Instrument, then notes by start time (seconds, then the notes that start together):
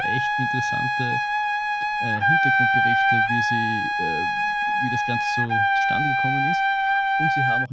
trumpet
0.00 G#5
2.20 G5
3.27 G#5
5.48 G5